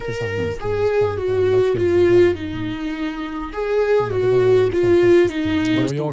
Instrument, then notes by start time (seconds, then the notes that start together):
viola
0.00 A#4
0.59 G#4
1.17 F#4
1.76 F4
2.34 D#4
3.52 G#4
4.10 F#4
4.72 F4
5.29 D#4